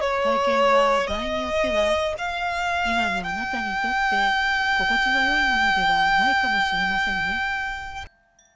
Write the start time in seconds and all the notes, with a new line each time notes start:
0.00 C#5
1.07 D#5
2.18 F5
3.23 G5